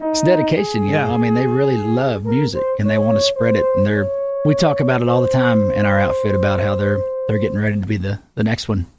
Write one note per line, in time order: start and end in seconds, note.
0.00 0.55 D#4
0.55 2.24 G#4
2.25 2.53 A#4
2.53 2.81 C5
2.82 3.35 C#5
3.35 3.91 C5
3.93 5.05 C#5
5.05 7.85 C5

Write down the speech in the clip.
It's dedication, you Yeah. know. I mean, they really love music and they want to spread it. And they're we talk about it all the time in our outfit about how they're they're getting ready to be the the next one.